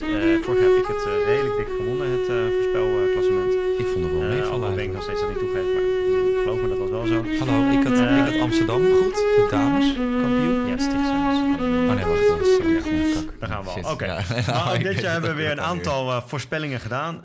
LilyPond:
\new Staff \with { instrumentName = "viola" } { \time 4/4 \tempo 4 = 145 dis'8 e'8 fis'4 gis'2 | fis'1~ | fis'1 | gis'4 fis'2.~ |
fis'4 e'8 dis'8 cis'4 b8 cis'8 | dis'8 e'8 fis'4 gis'4 cis'4 | b2 cis'2 | b4 gis'4 fis'8 e'8 dis'4 | }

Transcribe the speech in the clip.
Eh, vorig jaar heb ik het redelijk dik gewonnen, het voorspelklassement. Ik vond het wel meevallen al ben ik nog steeds dat niet toegeven, maar mm, geloof me, dat was wel zo. Hallo, ik had, ik had Amsterdam goed, de dames, kampioen. Ja, het Stichtse als kampioen. Oh nee, wacht, dat was Ja. Kak. Daar gaan we al. Oké. Ja. Maar Nou, ook ik dit jaar hebben we weer een aantal eh, voorspellingen gedaan.